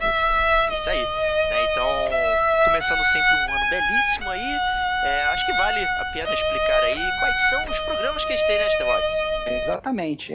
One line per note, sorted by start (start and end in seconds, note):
0.00 0.69 E5
0.69 2.09 D#5
2.11 2.80 E5
2.80 3.48 F#5
3.48 4.17 G#5
4.21 6.24 F#5
6.24 6.94 D#5
6.96 7.66 F#5
7.67 9.75 D#5